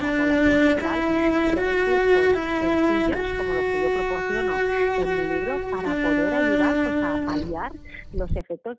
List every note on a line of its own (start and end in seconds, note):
0.00 0.78 D4
0.80 1.57 E4
1.57 2.34 F#4
2.34 3.12 E4
3.13 5.85 F#4
5.85 7.41 D4